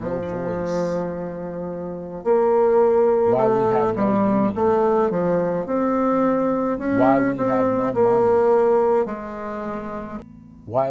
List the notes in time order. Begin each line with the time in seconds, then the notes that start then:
0.00 F3
2.24 A#3
3.37 A3
3.95 G3
4.55 A3
5.10 F3
5.66 C4
6.78 C#4
7.37 C4
7.93 A#3
9.05 G#3